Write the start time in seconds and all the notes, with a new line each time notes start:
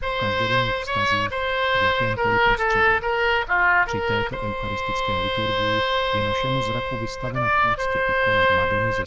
0.01 C5
0.86 C#5
1.30 C5
2.16 A#4
2.58 A4
3.01 A#4
3.47 F4
3.86 A#4
4.32 C5
7.34 D5
7.77 C5